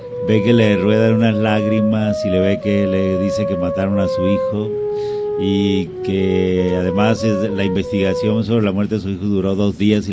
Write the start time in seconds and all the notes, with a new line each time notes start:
0.00 B4
1.29 C#5
1.96 D#5
2.60 C#5
3.90 C5
4.55 G#4
5.85 F#4
6.15 G#4
6.55 A#4
6.83 B4
7.16 C#5
7.48 A#4
7.81 B4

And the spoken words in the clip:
ve que le ruedan unas lágrimas y le ve que le dice que mataron a su hijo y que además la investigación sobre la muerte de su hijo duró dos días y